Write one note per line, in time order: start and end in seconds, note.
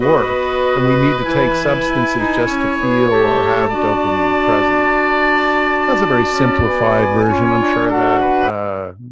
0.00 1.24 B3
0.00 1.20 F#4
0.00 2.45 B4
0.00 1.23 D#5
1.22 1.87 E3
1.22 3.08 E4
1.22 3.08 G#5
1.87 2.18 E4
2.18 2.46 D#4
2.45 2.77 C#4
2.45 3.69 C#5
2.80 3.11 B3
3.09 3.72 A3
3.09 3.70 G4
3.09 6.65 A5
3.69 6.31 D4
3.69 7.26 F#4
3.69 7.24 D5
6.31 6.62 C#4
6.63 7.25 B3
6.63 7.89 G#5
7.27 7.58 C#4
7.27 7.88 F4
7.27 7.88 C#5
7.59 8.50 D4
7.88 8.50 F#4
7.88 8.19 A4
7.88 8.50 F#5
8.20 8.50 B4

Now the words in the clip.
work and we need to take substances just to feel or have dopamine present. That's a very simplified version. I'm sure that uh,